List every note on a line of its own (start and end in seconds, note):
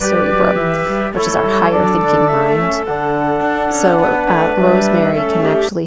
0.00 0.28 G3
0.00 1.15 G4
0.00 1.11 B4
0.00 0.55 D5
0.30 0.55 F#3
0.55 0.84 E3
0.55 1.12 E5
0.88 1.12 G3
1.12 1.41 A3
1.12 1.72 E4
1.12 3.99 A4
1.12 1.71 C#5
1.43 1.71 G3
1.71 2.00 F#3
1.71 2.57 D4
1.71 2.27 D5
2.00 2.29 D3
2.27 2.87 A3
2.27 2.84 E5
2.57 2.86 C#4
2.85 3.40 D3
2.85 5.13 D4
2.85 4.56 F#5
3.40 3.69 D4
3.71 3.99 C#4
3.99 4.27 B3
3.99 5.13 B4
4.28 4.57 A3
4.58 5.15 G3
4.58 5.69 E5
5.13 5.69 A3
5.13 5.69 C#4
5.13 5.42 A4
5.42 5.69 G4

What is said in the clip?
cerebrum, which is our higher thinking mind. So, uh, rosemary can actually